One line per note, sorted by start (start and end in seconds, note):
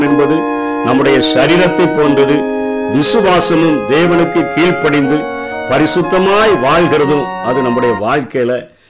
0.00 1.00 D4
0.00 1.00 F4
0.00 1.99 A#4
0.00 1.00 G#5
1.00 2.00 D#4
1.00 3.00 D#4
1.00 2.01 F#5
1.99 3.01 C4
1.99 2.99 G#4
1.99 4.01 G#5
3.00 4.01 G#3
3.00 5.00 G#4
3.00 4.02 C5
4.02 5.00 C#4
4.02 8.00 C#5
4.02 5.00 F5
5.00 6.00 A#3
5.00 5.50 C#4
5.00 6.00 F#5
5.50 6.00 D#4
6.00 7.01 C#4
6.00 7.00 F4
6.00 7.00 G#5
7.00 8.00 F#3
7.00 7.50 F#4
7.00 8.00 A#5
7.51 8.00 F4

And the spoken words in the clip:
என்பது நம்முடைய சரீரத்தை போன்றது. விசுவாசமும் தேவனுக்கு கீழ்ப்படிந்து பரிசுத்தமாய் வாழ்கிறதும் அது நம்முடைய வாழ்க்கையில